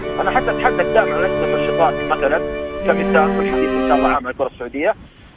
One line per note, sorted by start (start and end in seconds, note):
0.00 2.81 D3
0.00 2.85 A3
0.00 2.82 F#4
0.00 3.51 D5
2.81 3.47 G3
2.81 3.48 A#3
2.81 4.16 G4
3.48 4.14 C4
3.48 4.16 C4
3.48 4.16 D#5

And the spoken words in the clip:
أنا حتى أتحدث دائما عن لجنة المنشطات مثلا كمثال في الحديث إن شاء الله عام عن الكرة السعودية.